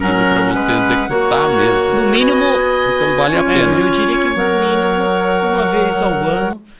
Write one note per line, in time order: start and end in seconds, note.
0.00 0.54 F#3
0.00 1.07 C#4
0.00 0.53 A#4
0.00 2.17 F#5
0.54 1.08 G#3
0.54 1.09 B4
1.09 2.18 A#3
1.09 3.27 F#4
1.09 2.18 C#5
2.17 3.26 B3
2.17 3.27 D#5
2.17 4.36 G#5
3.26 4.35 C#4
3.26 4.35 F4
3.26 6.53 C#5
4.35 6.53 F#3
4.35 6.53 A#4
4.35 6.53 F#5